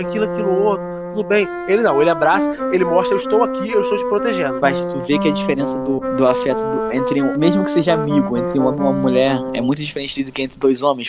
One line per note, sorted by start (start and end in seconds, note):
0.00 1.38 F3
1.39 1.85 F4
1.86 2.32 E4
2.32 2.55 D4
2.58 2.77 C4
2.77 3.22 B3
3.22 3.68 C4
3.68 4.14 B3
4.16 4.62 C4
4.62 5.08 F3
5.10 5.55 G3
5.55 6.00 C3
6.00 6.23 C4
6.24 6.47 B3
6.47 6.94 A3
6.95 7.16 B3
7.16 7.38 C#4
7.38 7.85 D4
7.86 8.07 A3
8.07 8.30 G3
8.33 8.56 F3
8.56 8.77 D3
8.77 9.23 G3
9.24 9.70 C3